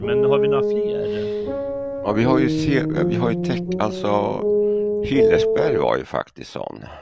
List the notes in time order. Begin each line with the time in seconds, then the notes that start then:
0.01 G#3
1.45 C#4
2.22 D#3
2.94 F3
3.67 F#3
4.38 G#3
5.14 A3